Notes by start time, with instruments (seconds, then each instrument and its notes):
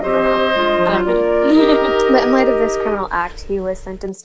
0.00 bassoon C4, clarinet G4, oboe C5, flute D#5
0.55 bassoon G#3, clarinet F4
0.78 bassoon F3
1.04 bassoon A#3, oboe A#4, flute D5
1.52 bassoon D#3, clarinet G4, flute D#5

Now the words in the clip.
don't know how. Um, okay. But in light of this criminal act, he was sentenced